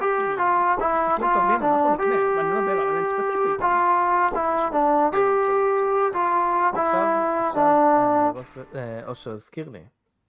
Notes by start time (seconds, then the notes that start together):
0.00 G4
0.38 F4
0.80 E4
1.21 F4
1.60 D4
1.98 G4
3.61 F4
4.34 E4
4.72 D4
5.12 G4
6.13 F4
6.75 E4
7.54 D4